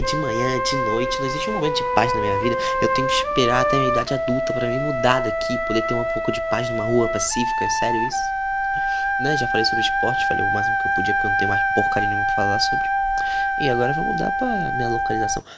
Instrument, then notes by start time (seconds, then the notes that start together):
flute
0.01 C5
1.62 B4
2.42 C5
3.23 D5
4.05 E5
7.29 A5
8.10 G5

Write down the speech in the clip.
de manhã, é de noite, não existe um momento de paz na minha vida. Eu tenho que esperar até a minha idade adulta para me mudar daqui, poder ter um pouco de paz numa rua pacífica. É sério isso? Né? Já falei sobre esporte, falei o máximo que eu podia porque eu não tenho mais porcaria nenhuma pra falar sobre. E agora vou mudar pra minha localização.